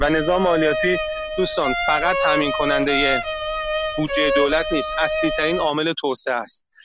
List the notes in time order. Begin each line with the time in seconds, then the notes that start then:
0.03 D#5
1.63 F5
2.03 C#5
2.43 D#5
2.87 F5
3.23 D#5
4.08 C#5
4.48 D#5